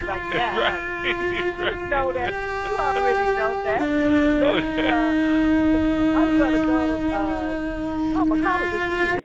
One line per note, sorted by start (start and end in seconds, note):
0.01 2.26 F4
2.26 3.76 G4
3.78 4.51 D4
4.51 8.42 D#4
8.42 9.17 F4